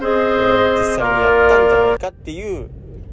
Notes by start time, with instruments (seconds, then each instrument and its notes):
0.00 bassoon C4, clarinet G#4, oboe C5, flute D#5
0.98 bassoon A#3, oboe F4, clarinet A#4, flute D5